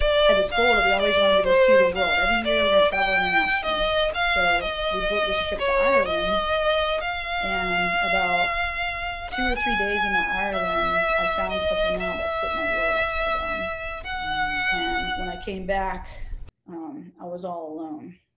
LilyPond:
\new Staff \with { instrumentName = "violin" } { \time 4/4 \tempo 4 = 124 d''4 f''4 d''4 c''4 | f''4 d''4 g''4. dis''8~ | dis''8 f''4 dis''2 cis''8~ | cis''8 dis''2 f''4.~ |
f''2.~ f''16 fis''8 gis''16~ | gis''4.~ gis''16 e''2 dis''16~ | dis''8. e''2.~ e''16~ | e''4 fis''2. | }